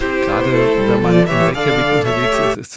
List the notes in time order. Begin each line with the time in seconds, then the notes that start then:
0.00 C4 E4 G4 C5
0.28 B3
0.52 A3 A4
0.76 G3
1.02 F3 F4 D5
1.26 E3 G4 C#5 E5
1.53 D3 A4 D5 F5
2.04 A3 C#5 E5
2.31 G4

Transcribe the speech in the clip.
Gerade wenn man in Reykjavik unterwegs ist, ist